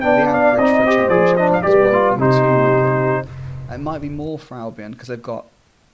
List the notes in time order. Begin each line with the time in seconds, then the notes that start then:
0.00 B3 D4 D5 G5
0.32 F5
0.57 C4 D#4 D#5
0.82 G4 C5
1.08 F3 G#4 D5
1.36 D4 D#5
1.53 F5
1.62 G3 G4 B4 D5
1.92 F4
2.16 C3 D#4 G4 C5